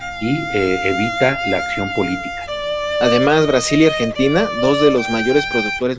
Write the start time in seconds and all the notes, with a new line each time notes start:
0.00 F5
2.47 D5
3.28 D#5
4.15 D5
4.97 G5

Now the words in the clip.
y eh, evita la acción política. Además, Brasil y Argentina, dos de los mayores productores